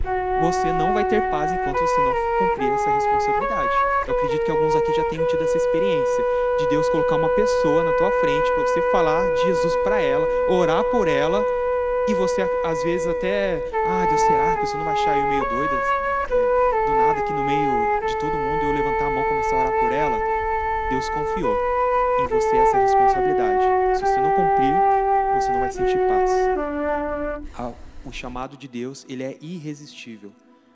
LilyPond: \new Staff \with { instrumentName = "flute" } { \time 4/4 \tempo 4 = 70 fis'2 b'8 ais'8 gis'4 | cis''8. b'16 ais'4 b'2~ | b'1~ | b'1 |
a'4 gis'4 cis''4 b'8 a'8 | gis'4 a'2.~ | a'4 b'4 a'8 g'8 fis'4 | g'2 fis'4 d'4 | }